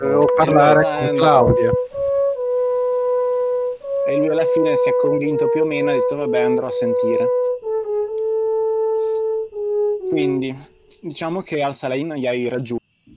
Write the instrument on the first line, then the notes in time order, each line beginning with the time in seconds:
horn
0.00 B4
0.44 C#5
0.94 B4
1.91 C#5
2.35 B4
3.81 C#5
4.28 B4
5.23 A#4
5.69 B4
6.17 A4
6.65 B4
7.62 A4
7.84 G#4
8.07 A4
9.52 G#4
10.00 F#4